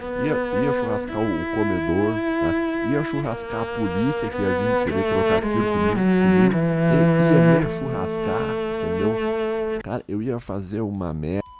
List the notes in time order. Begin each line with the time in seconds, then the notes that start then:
0.00 B3
1.08 E4
3.24 A#3
4.32 B3
4.89 A3
5.42 G#3
5.96 F#3
6.53 E3
7.62 A3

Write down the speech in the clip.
ia, ia churrascar o, comedor, tá? ia churrascar a polícia que ia vir querer trocar tiro comigo, comigo e ia me churrascar, entendeu? Cara, eu ia fazer uma merda,